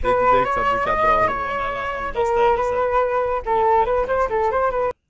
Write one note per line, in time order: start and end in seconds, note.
0.03 0.44 B4
0.44 0.86 C#5
0.86 1.27 D#5
1.27 2.13 C#5
2.14 2.56 A#4
2.56 3.42 B4
3.45 3.85 A4
3.85 4.06 B4
4.07 4.28 C5
4.29 4.51 A4
4.51 4.70 C5
4.70 4.91 B4